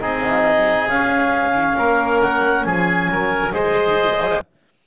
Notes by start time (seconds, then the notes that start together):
0.00 C4 D#4 G#4 D#5
0.88 C#4 F5
1.77 A#3 A#4
2.21 F#5
2.64 F3 G#4 G#5
3.09 F#3 A#4
3.52 G#3 G#4 C5 D#5